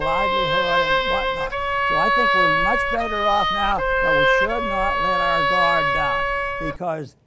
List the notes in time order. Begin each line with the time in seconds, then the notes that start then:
0.00 C5
1.50 C#5
2.99 D#5
3.77 C5
4.48 C#5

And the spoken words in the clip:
livelihood and whatnot. So i think we're much better off now but we should not let our guard down because